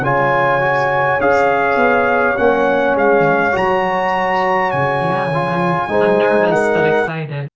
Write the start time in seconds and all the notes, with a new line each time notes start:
0.00 C#3 F4 C#5 G#5
0.60 F#4
1.20 C#4 G#4 F5
1.76 B3
2.36 A#3 C#4 F#5
2.95 G#3 F5
3.52 F#3 F#4 A#5
4.71 C#3 G#5
5.33 F4
5.88 G#3 D#4 C5
6.50 A#4 F#5